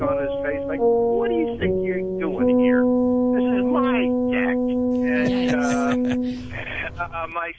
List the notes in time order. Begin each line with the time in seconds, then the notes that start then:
0.00 C#4
0.78 A#3
1.61 F#3
2.37 B3